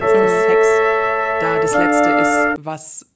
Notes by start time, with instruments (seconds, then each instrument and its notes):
0.00 tuba A3, trombone A4, horn C#5, trumpet E5
1.70 tuba D4, horn D5, trumpet F5